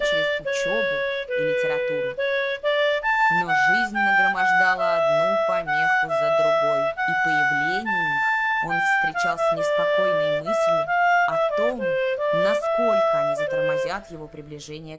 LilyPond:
\new Staff \with { instrumentName = "clarinet" } { \time 4/4 \tempo 4 = 138 d''4 cis''2 b'4~ | b'4 cis''4 d''4 a''4 | fis''4 g''4 fis''4 e''4~ | e''4 fis''4 e''2 |
fis''2 a''2 | g''4 f''8 e''8 d''2 | e''4 f''4 e''8 d''8 c''4 | d''4 e''4.~ e''16 d''16 c''4 | }